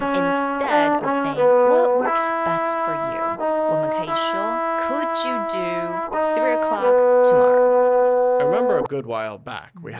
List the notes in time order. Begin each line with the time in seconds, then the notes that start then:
0.00 C#4
0.68 D4
1.04 C#4
1.36 B3
2.05 E4
3.39 D#4
4.07 E4
6.13 D#4
6.80 B3